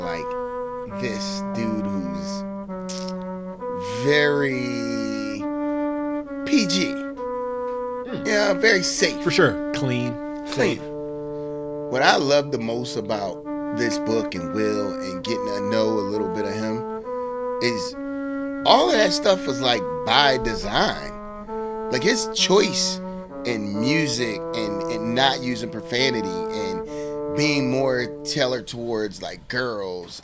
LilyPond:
\new Staff \with { instrumentName = "bassoon" } { \time 4/4 \tempo 4 = 67 b4 g2 fis4 | b4 cis'4 d'4 cis'4 | b4 cis'4 d'2 | d2. d'4 |
c'4 b4 a4 b4 | cis'4 d'8 cis'8 b8 a8 gis4 | a4 fis4 cis8 d8 e4~ | e4 a4 d2 | }